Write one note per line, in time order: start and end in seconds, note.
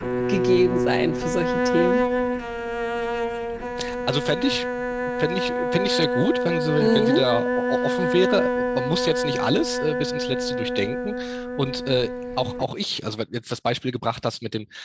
0.01 1.21 B2
1.21 2.39 B3
2.39 3.59 A#3
3.61 12.61 B3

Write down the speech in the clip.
gegeben sein für solche Themen? Also fände ich, fände ich, fände ich sehr gut, wenn sie, mhm. wenn sie mhm. da offen wäre. Man muss jetzt nicht alles äh, bis ins Letzte durchdenken. Und äh, auch, auch ich, also jetzt das Beispiel gebracht hast mit dem,